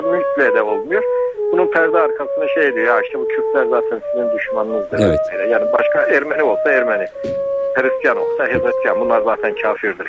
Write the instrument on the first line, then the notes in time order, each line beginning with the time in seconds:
horn
0.00 C#5
0.43 B4
0.66 A4
0.91 B4
1.34 G#4
1.76 A4
2.21 C#5
2.66 B4
3.08 A4
4.01 D5
4.45 C5
4.67 D5
4.90 D#5
5.31 D5
6.21 D#5
7.12 C#5
7.78 C5
7.99 A#4
8.42 C5
9.34 G#4
9.55 A#4